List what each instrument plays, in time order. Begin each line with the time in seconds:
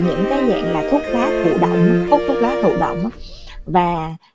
0.00 cello C4, viola D#4, violin G4 D#5
0.52 cello A#3
1.04 cello A3, viola F4, violin C5
1.56 cello F3, violin A4
2.05 cello A#3, violin A#4 D5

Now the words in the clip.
những cái dạng là thuốc lá thụ động hút thuốc lá thụ động và